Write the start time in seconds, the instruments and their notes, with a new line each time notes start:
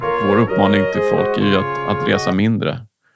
0.00 tuba A#3, trombone F4, horn A#4, trumpet C#5
0.23 horn C5
0.46 tuba F#3, trombone A#4, horn C#5, trumpet D#5
0.94 tuba G#3, trombone G#4, horn C5
1.16 trombone F#4
1.39 tuba C#3, trombone F4, horn G#4, trumpet C#5
2.11 trombone F#4, trumpet D#5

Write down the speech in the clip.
vår uppmaning till folk är ju att, att resa mindre.